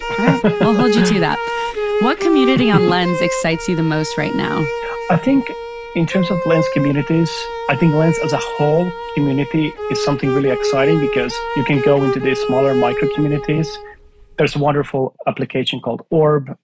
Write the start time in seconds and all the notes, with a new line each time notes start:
0.00 A#4
0.44 G#4
1.30 A#4
1.74 G#4
2.18 G4
2.59 G#4
3.01 C5
3.50 A#4
6.10 C5
6.93 A#4
9.75 G#4
10.23 G4
10.44 G#4
11.29 A#4
11.74 G#4
11.97 G4
12.19 G#4